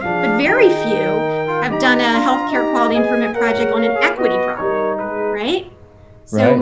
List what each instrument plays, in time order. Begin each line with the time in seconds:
0.00 tuba F3, trombone D4, horn G#4, trumpet F5
0.43 tuba D#3, trombone D#4, horn G4, trumpet G5
0.66 horn G#4
0.86 horn A#4
1.47 trombone F4
1.69 tuba D#4, trombone G4, horn D#5, trumpet A#5
2.08 tuba D4, trombone F4, horn F5
2.49 tuba D#4, trombone G4, horn D#5
2.94 tuba B3, trombone G#4, trumpet G#5
3.34 tuba A#3, trombone A#4, horn C#5, trumpet F#5
3.56 tuba G#3
3.76 tuba A#3, trumpet F5
3.95 trombone G#4
4.15 tuba B3, trombone F#4, horn B4, trumpet D#5
4.56 tuba G3, trombone D#4, horn A#4, trumpet C#5
4.99 tuba G#3, horn G#4, trumpet B4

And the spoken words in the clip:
but very few have done a healthcare quality improvement project on an equity problem, right? So right.